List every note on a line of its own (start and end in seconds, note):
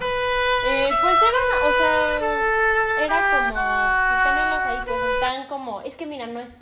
0.00 0.88 B4
0.89 1.33 E5
1.33 2.20 B4
2.20 3.07 A4
3.07 3.51 G4
3.54 4.86 F#4
4.86 5.30 B4